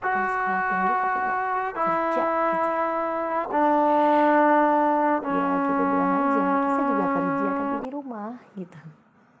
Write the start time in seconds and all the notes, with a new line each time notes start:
0.02 F#4
1.75 E4
3.51 D4
5.22 C#4